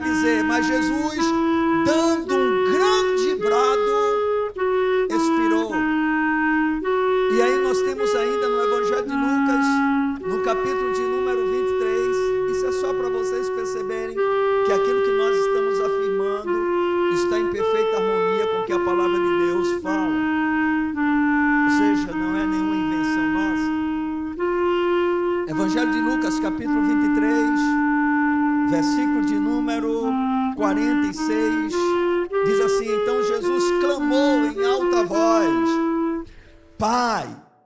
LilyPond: \new Staff \with { instrumentName = "clarinet" } { \time 4/4 \tempo 4 = 53 dis'4 e'4 fis'4 gis'4 | fis'8 e'8 dis'4 fis'4 gis'4 | cis'4 fis'2.~ | fis'8 g'2 f'4 a'8~ |
a'8 f'4 dis'4 d'4 dis'8~ | dis'4. f'4 dis'4 d'8~ | d'2~ d'8 c'8 d'8 dis'8 | f'8 g'8 gis'8 f'8 d'8 g'16 f'16 e'4 | }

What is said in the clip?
dizer: Mas Jesus, dando um grande brado, expirou. E aí nós temos ainda no Evangelho de Lucas, no capítulo de número 23, isso é só para vocês perceberem que aquilo que nós estamos afirmando está em perfeita harmonia com o que a palavra de Deus fala. Ou seja, não é nenhuma invenção nossa. Evangelho de Lucas, capítulo 23, versículo de número 46, diz assim: Então Jesus clamou em alta voz: Pai,